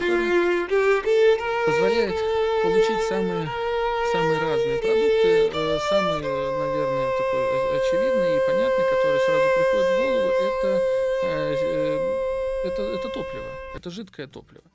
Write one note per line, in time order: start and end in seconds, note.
0.00 0.68 F4
0.69 1.03 G4
1.05 1.38 A4
1.38 2.07 A#4
2.07 3.45 A4
3.45 4.81 A#4
4.81 5.50 A4
5.53 6.22 D5
6.22 13.78 C5